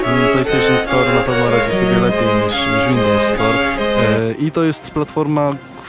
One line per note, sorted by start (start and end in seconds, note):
0.00 0.46 C#4
0.00 0.43 G#4
0.00 0.42 C#5
0.00 0.44 E5
0.43 0.85 A4
0.43 0.87 D#5
0.43 0.86 F#5
0.49 0.85 C4
0.85 1.04 C#4
0.85 1.29 G#4
0.85 2.09 C#5
0.85 1.28 F5
1.04 1.25 C4
1.28 1.47 A#3
1.28 2.11 A#4
1.28 1.49 F#5
1.47 1.68 G#3
1.47 1.69 F5
1.69 2.11 F#3
1.69 2.51 D#5
2.09 2.52 G#3
2.09 4.19 G#4
2.09 2.51 C5
2.51 2.93 C#4
2.51 2.95 C#5
2.51 2.92 F5
2.93 3.35 G#3
2.93 3.36 C5
2.93 3.36 D#5
3.36 3.78 C#4
3.36 3.75 C#5
3.36 3.78 F5
3.75 4.19 G#3
3.75 4.17 C5
3.75 4.19 D#5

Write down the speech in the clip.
PlayStation Store na pewno radzi sobie lepiej niż, niż Windows Store i to jest platforma,